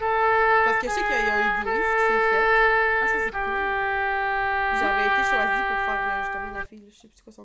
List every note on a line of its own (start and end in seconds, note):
0.00 0.83 A4
0.86 1.65 G#4
1.65 3.31 A4
3.32 6.66 G4